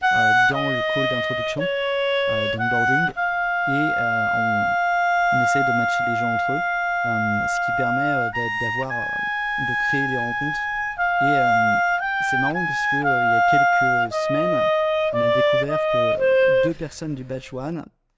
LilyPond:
\new Staff \with { instrumentName = "clarinet" } { \time 4/4 \tempo 4 = 115 fis''4 dis''2 cis''4~ | cis''4 fis''4 f''2~ | f''1~ | f''1 |
ais''4 gis''2.~ | gis''4 f''2 g''4 | gis''4 f''2 dis''4~ | dis''4 d''4 dis''4 c''4 | }